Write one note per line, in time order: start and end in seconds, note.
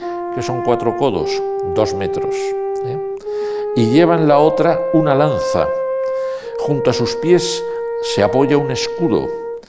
0.00 1.06 F4
1.08 3.22 G4
3.22 4.28 G#4
4.28 6.42 C5
6.42 9.64 A#4